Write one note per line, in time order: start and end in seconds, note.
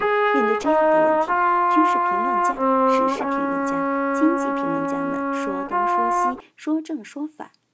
0.00 0.61 G#4
0.64 1.27 D#4
1.27 2.55 F4
2.55 3.19 C4
3.21 5.70 C#4
5.70 6.34 F4